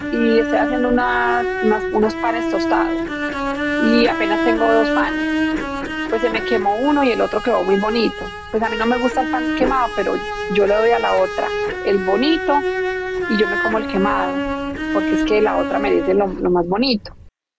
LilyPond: \new Staff \with { instrumentName = "cello" } { \time 4/4 \tempo 4 = 118 d'2 fis'2 | e'2 d'8 cis'8 d'4 | e'4 d'4 dis'4 cis'8 dis'8 | e'8 fis'8 gis'2.~ |
gis'4 ais'4 dis'4 gis'4~ | gis'4 ais'4 gis'4 fis'4~ | fis'2 f'4 cis'4~ | cis'4 dis'4 cis'2 | }